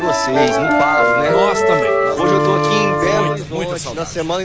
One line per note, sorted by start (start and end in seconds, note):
0.00 0.33 C#4
0.00 0.32 E4
0.00 0.91 E5
0.00 0.31 A5
0.32 0.63 A3
0.32 0.48 D4
0.32 0.61 G5
0.50 0.65 C#4
0.61 0.97 D4
0.61 0.96 D4
0.61 1.22 F5
0.91 1.27 A#3
0.91 1.27 F4
0.91 1.53 D5
1.24 1.58 G3
1.24 1.54 A#4
1.24 2.16 E5
1.54 2.18 A3
1.54 1.85 A4
1.54 2.18 C#5
1.85 2.15 G4
2.16 3.41 D3
2.16 3.39 F4
2.16 3.41 A4
2.16 3.40 D5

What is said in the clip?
vocês, não paro, né? Nós também. Hoje eu tô aqui em Belo Muita, Horizonte, na Semana